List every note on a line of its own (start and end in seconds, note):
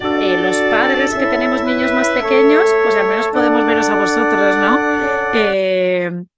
0.00 1.12 D4
0.00 1.11 F#4
0.00 1.65 A4
0.00 1.09 D5
1.09 2.24 C#4
1.09 2.20 E4
1.09 3.32 E5
1.65 2.21 B4
2.20 3.32 A3
2.20 5.54 A4
2.20 3.34 C#5
3.32 4.99 D4
3.32 5.54 D5
3.32 5.54 F#5
5.01 5.54 C#4